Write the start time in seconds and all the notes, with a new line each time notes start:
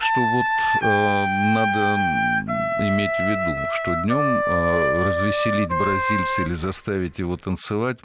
0.00 A5
0.81 G5
2.47 E5
4.08 D5
5.69 C5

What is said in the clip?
что вот а, надо иметь в виду, что днем а, развеселить бразильца или заставить его танцевать